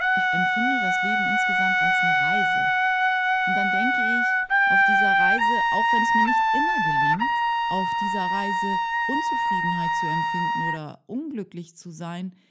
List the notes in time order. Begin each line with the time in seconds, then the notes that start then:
0.00 F#5
4.49 G5
5.38 A#5
6.26 A5
7.19 A#5